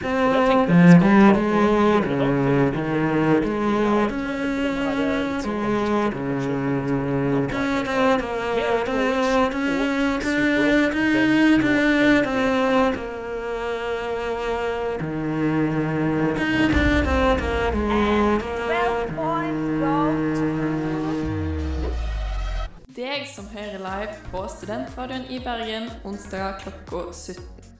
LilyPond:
\new Staff \with { instrumentName = "cello" } { \time 4/4 \tempo 4 = 88 c'4 f8 g8 gis4 cis4 | dis4 gis4 cis'2 | gis4 cis2 cis'8 c'8 | ais4 c'4 cis'4 d'4 |
dis'4 d'4 c'4 ais4~ | ais2 dis2 | dis'8 d'8 c'8 ais8 gis4 ais4 | dis1 | }